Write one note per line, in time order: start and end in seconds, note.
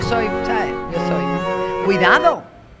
0.00 0.93 F#3
0.00 0.93 A#3
0.00 0.94 C#4
0.00 0.92 F#4
0.93 1.36 F3
0.93 1.40 C#4
0.93 1.41 G#4
0.93 1.87 C#5
1.36 1.83 F#3
1.36 2.33 F#4
1.43 1.89 A#4
1.88 2.33 B3
1.88 2.33 B4
1.88 2.33 D#5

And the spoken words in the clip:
soy, ¿sabes? Yo soy. Cuidado,